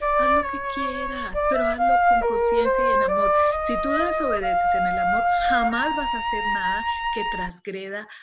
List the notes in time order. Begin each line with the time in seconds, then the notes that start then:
0.01 D5
0.42 C#5
1.34 D5
1.53 E5
1.77 F5
2.21 A#4
2.64 C5
3.08 D5
3.51 D#5
4.41 F5
5.71 A#5